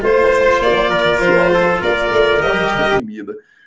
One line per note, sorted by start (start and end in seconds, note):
0.00 0.59 A3
0.00 2.40 F4
0.00 0.90 C5
0.00 0.62 C5
0.59 1.20 A#3
0.59 1.19 D5
0.90 1.50 A#4
1.19 1.79 F3
1.19 1.79 C5
1.53 1.81 A4
1.81 2.11 A#3
1.81 3.00 A#4
1.81 2.42 D5
2.12 2.42 A3
2.41 3.00 G3
2.41 3.00 G4
2.41 3.00 D#5